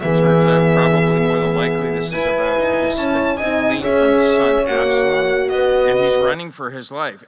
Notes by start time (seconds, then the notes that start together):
0.00 E3 B3 G#4 E5
2.10 E4 B4 G#5
2.58 D#4
2.96 C#4 C#5 A5
3.37 C4 D#4 D#5 G#5
3.80 C#4 G#4 C#5 E5
4.66 A#3 F#4 F#5
5.49 B3 D#5
5.55 B4